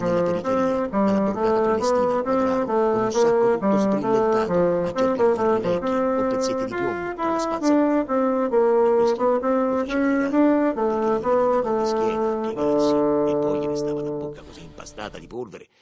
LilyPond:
\new Staff \with { instrumentName = "bassoon" } { \time 4/4 \tempo 4 = 134 f4 c'4 g4 a4 | b4 c'4 a4 ais4 | g4 a4 f4 c'8 ais8 | a8 f8 c'2 f'4 |
e'4 d'4 c'4 ais4~ | ais8 b8 c'4 cis'4 d'4 | a4 b4 a2 | d1 | }